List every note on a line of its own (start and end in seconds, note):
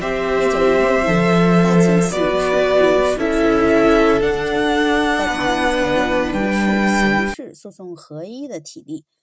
0.00 1.06 C4
0.00 1.05 G4
0.00 2.11 C5
0.00 2.11 E5
1.06 2.10 F3
1.06 2.11 A4
2.10 3.15 B3
2.10 3.17 F#4
2.10 3.17 B4
2.10 3.16 D5
3.17 4.21 C#4
3.17 4.21 E4
3.17 5.25 A4
3.17 4.22 E5
4.21 5.26 D4
4.21 7.34 D4
4.21 6.32 F#5
5.25 6.32 B3
5.25 7.34 B4
6.32 7.34 G3
6.32 7.34 G5